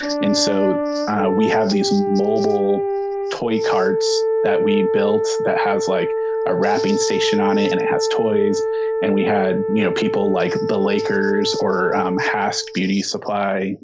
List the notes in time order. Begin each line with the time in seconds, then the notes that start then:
0.00 D4
1.14 A4
1.69 G4
3.40 A4